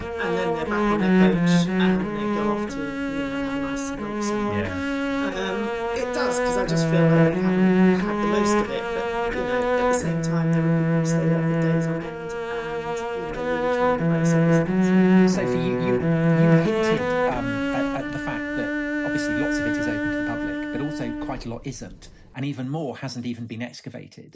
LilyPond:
\new Staff \with { instrumentName = "cello" } { \time 4/4 \tempo 4 = 90 ais4 gis8 fis8 f8 fis8 gis4 | cis'2 gis4 cis'4 | ais4 b4 e4 fis4 | gis4 ais4 b4 e4~ |
e2 ais2 | b4 e4 fis4 b,4 | e4 a8 b8 cis'4 d'4~ | d'1 | }